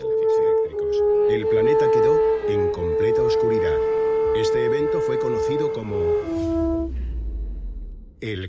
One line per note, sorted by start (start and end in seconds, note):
0.00 0.69 A4
0.72 1.40 G#4
1.40 2.40 A4
2.40 2.75 G#4
2.77 5.87 A4
5.88 6.22 G#4
6.22 6.91 E4